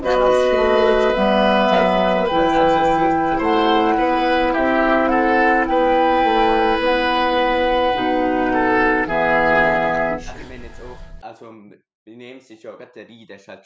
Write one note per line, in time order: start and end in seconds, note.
0.00 0.55 B3
0.00 1.13 F#4
0.00 3.37 B4
0.00 1.13 D#5
0.55 1.12 A3
1.13 1.70 G3
1.13 2.26 B3
1.13 2.26 E5
1.70 2.26 F#3
2.27 3.39 E3
2.27 7.94 E4
2.27 3.40 G5
3.37 3.96 A3
3.37 3.94 C5
3.37 4.54 F#5
3.97 4.54 B3
3.97 4.53 B4
4.53 5.67 C4
4.53 5.09 G4
4.53 5.08 E5
5.08 5.66 A4
5.08 5.64 F#5
5.66 6.23 B3
5.66 8.52 B4
5.66 6.79 G5
6.23 6.79 A3
6.79 7.92 B3
6.79 9.06 F#5
7.94 9.06 B2
7.94 9.07 D#4
8.53 9.07 A4
9.06 10.19 E3
9.06 10.21 B3
9.06 10.20 G#4
9.06 10.19 E5